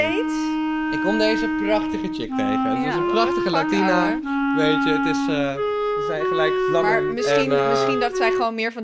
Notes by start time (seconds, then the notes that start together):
0.00 D#4
2.27 C4
2.89 F4
3.55 D#4
4.20 C#4
5.53 G#4
6.16 F#4
7.15 G#4
7.28 A4
7.46 G#4
8.09 F#4